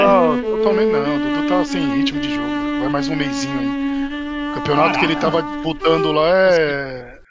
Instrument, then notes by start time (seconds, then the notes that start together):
viola
0.00 B3
0.42 A3
1.04 D4
1.67 C#4
2.13 D4
2.95 C#4
4.09 D4
5.80 G4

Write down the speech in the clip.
tá totalmente não, o Dudu tá sem ritmo de jogo, bro. vai mais um mêsinho aí. O campeonato Caraca. que ele tava disputando lá é...